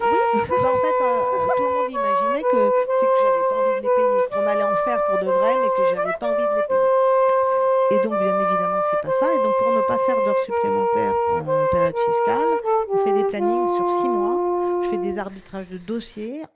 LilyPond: \new Staff \with { instrumentName = "saxophone" } { \time 4/4 \tempo 4 = 126 ais'4 b'2. | cis''4 b'4 c''2 | b'4 d''2 c''4~ | c''8 d''16 e''16 d''4 c''2~ |
c''4 d''2 c''4~ | c''2 ais'2 | c''4 ais'4. a'8 g'4 | f'1 | }